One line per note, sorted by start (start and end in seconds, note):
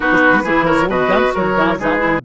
0.00 0.44 B3
0.00 0.44 D#4
0.00 0.43 F#4
0.00 0.66 B4
0.43 0.87 E3
0.43 0.88 E4
0.43 0.65 G#4
0.65 0.87 A#4
0.65 0.89 C#5
0.87 1.32 B2
0.87 1.54 F#4
0.87 1.34 B4
0.87 1.34 D#5
1.34 1.79 F#3
1.34 1.78 A#4
1.34 1.79 C#5
1.55 1.78 E4
1.79 2.20 G#3
1.79 1.98 D#4
1.79 2.20 G#4
1.79 2.20 B4
1.98 2.20 E4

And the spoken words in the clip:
dass diese Person ganz und gar Satan